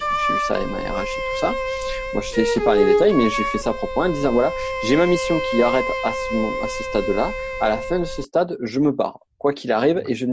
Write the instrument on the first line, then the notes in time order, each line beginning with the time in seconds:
viola
0.00 D5
0.53 C5
2.33 A#4
2.57 G#4
3.10 C#5
3.62 C5